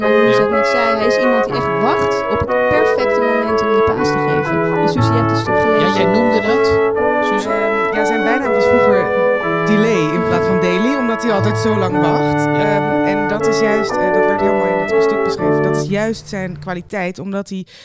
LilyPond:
<<
  \new Staff \with { instrumentName = "trumpet" } { \time 4/4 \tempo 4 = 121 dis''4 e''4 dis''4 cis''4~ | cis''4 dis''4 e''8 dis''8 cis''4 | b'2 a'4 d''4 | e''2 d''4 e''4 |
fis''4 e''4 d''2 | cis''1 | fis''2. e''4 | d''4 e''2 d''4 | }
  \new Staff \with { instrumentName = "horn" } { \time 4/4 c''4 cis''4 c''4 gis'4~ | gis'8 ais'8 b'2 a'4~ | a'4 gis'4 e'4 a'4 | b'4 a'4. gis'8 a'4~ |
a'4 b'2 gis'4 | a'1~ | a'2.~ a'8 g'8 | fis'4 b'4 a'8 g'8 fis'4 | }
  \new Staff \with { instrumentName = "trombone" } { \time 4/4 gis'2~ gis'8 fis'8 e'4~ | e'4 fis'4 e'2 | fis'4 e'8 d'8 cis'4 d'4~ | d'4 cis'4 d'4 e'4 |
d'8 cis'8 b2 e'4~ | e'1 | d'2. cis'4 | d'2 cis'4 a4 | }
  \new Staff \with { instrumentName = "tuba" } { \time 4/4 gis4 cis'4 gis4 cis4 | cis'4 b8 a8 gis4 a4 | d4 e4 a,4 fis4 | g4 a4 b4 cis'4 |
d'4 gis2 e4 | a2. a,4 | d2 d'4 a4 | b8 a8 g4 a4 d4 | }
>>